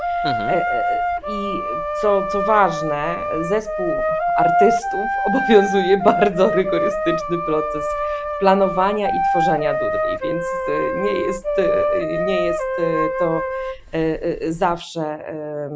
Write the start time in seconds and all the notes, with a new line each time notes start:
0.00 F5
1.21 D5
3.63 D#5
4.19 F5
4.80 G5
5.99 F5
6.31 D#5
6.63 D5
6.90 D#5
7.19 D5
9.01 G5
9.57 D#5
10.20 C5
11.43 D5
12.00 D#5
12.58 C5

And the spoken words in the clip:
Mhm. E, I co, co ważne, zespół artystów obowiązuje bardzo rygorystyczny proces planowania i tworzenia dudli, więc nie jest, nie jest to zawsze